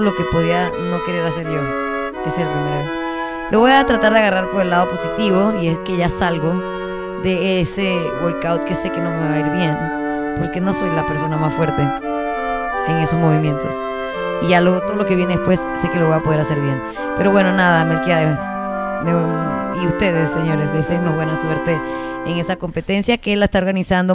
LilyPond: <<
  \new Staff \with { instrumentName = "flute" } { \time 4/4 \tempo 4 = 85 dis''4 b'4 e''4 fis''4 | gis''4 fis''8 e''8 dis''4 e''4 | cis''2. d''4 | e''4 fis''2 a''4~ |
a''8 g''8 f''4 g''8 f''8 e''4 | d''2 c''2 | d''4 e''4 d''4 c''4~ | c''4 b'4 c''2 | }
  \new Staff \with { instrumentName = "oboe" } { \time 4/4 b'4 dis''4 cis''4 b'4~ | b'4 cis''4 b'2 | ais'2. b'4 | a'2. d''4 |
e''4 d''2 c''4~ | c''4 b'4 g'4 a'4 | g'2~ g'8 f'8 e'4 | a'8 g'16 f'16 g'2. | }
  \new Staff \with { instrumentName = "clarinet" } { \time 4/4 fis'8 gis'8 a'4 gis'4 fis'4 | e'4 cis'4 fis'4 gis'4 | fis'1 | e'4 d'2 fis'4 |
e'4 a'4 g'2 | a'4 g'8 f'8 e'2 | d'4 c'4 b4 c'4 | d'4. e'16 f'16 e'2 | }
  \new Staff \with { instrumentName = "bassoon" } { \time 4/4 b2 cis'4 dis'4 | e'4 ais4 b4 e4 | fis2. b8 cis'8 | d'8 cis'8 d'4 d4 d'4 |
cis'4 d'8 c'8 b4 c'4 | f4 g4 c4 a4 | b4 c'4 g4 a8 g8 | f8 d8 g8 g,8 c2 | }
>>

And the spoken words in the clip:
lo que podía no querer hacer yo. Ese es el primer evento. Lo voy a tratar de agarrar por el lado positivo y es que ya salgo de ese workout que sé que no me va a ir bien porque no soy la persona más fuerte en esos movimientos. Y ya luego todo lo que viene después sé que lo voy a poder hacer bien. Pero bueno, nada, Melquiades, y ustedes, señores, deseennos buena suerte en esa competencia que la está organizando